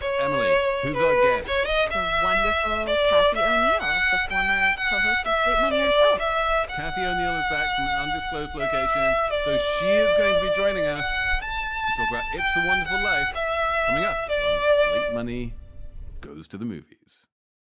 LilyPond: \new Staff \with { instrumentName = "violin" } { \time 4/4 \tempo 4 = 126 cis''2 b'4 cis''8 dis''8 | e''2 d''4 e''4 | fis''4 g''4 fis''4 e''4 | d''4 e''4 fis''2~ |
fis''2 e''4. d''8~ | d''2. fis''4 | a''2 g''4 fis''4 | e''2 d''2 | }